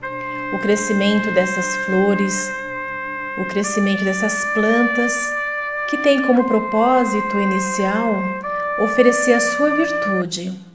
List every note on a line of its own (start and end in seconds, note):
0.02 3.63 C5
3.63 6.36 D5
6.38 8.43 C5
8.43 10.22 D5